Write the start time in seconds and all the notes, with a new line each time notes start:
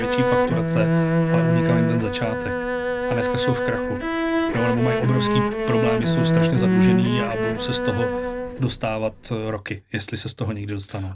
0.00 B3
0.48 E3
2.01 B3
4.00 E4
4.56 B3
4.77 A3
5.05 G#3
5.51 A3
6.03 E3
6.54 F#3
7.06 G#3
7.31 A3
7.55 B3